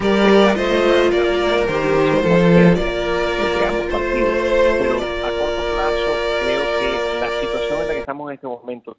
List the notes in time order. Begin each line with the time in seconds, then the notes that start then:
0.00 G3 G4 A#4 D5
0.54 A3 F4 C5 D#5
1.11 A#3 A#4 D5
1.66 D#3 G4 C5
2.20 F3 F4 A4
2.74 A#3 A#4 D5
3.89 A3 C5
4.97 A#3 A#4 D5